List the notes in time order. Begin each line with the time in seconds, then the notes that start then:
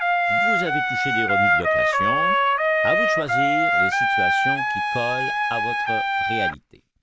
0.00 F5
0.66 F#5
1.28 F5
1.64 D#5
1.92 C#5
2.58 D#5
3.28 F5
3.91 G5
4.56 G#5
5.86 G5